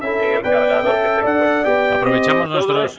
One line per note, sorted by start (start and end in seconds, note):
0.00 0.42 C#4
0.00 0.43 E4
0.00 0.43 A4
0.00 0.41 E5
0.43 0.83 B3
0.43 0.83 B4
0.43 0.82 D5
0.43 1.24 G5
0.82 1.23 C#4
0.82 1.63 A4
0.82 1.22 E5
1.22 1.64 D4
1.22 2.03 D5
1.22 1.64 F#5
1.63 2.03 B3
1.63 2.44 G4
1.63 2.05 G5
2.03 2.44 C4
2.03 2.46 C5
2.03 2.45 D#5